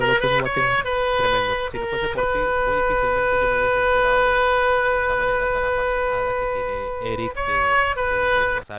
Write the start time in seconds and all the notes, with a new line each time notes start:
0.00 A#4
0.20 B4
0.45 C#5
0.84 B4
1.73 A#4
2.16 B4
7.35 C#5
7.95 B4